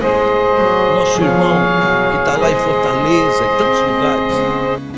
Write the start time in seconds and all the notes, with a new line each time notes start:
0.00 G#3 G#4 C5 D#5
0.58 F#3
1.18 F3 C#5 F5
1.80 F#3
2.39 G#3 C5 D#5
3.61 C4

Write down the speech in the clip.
nosso irmão que está lá em Fortaleza, em tantos lugares.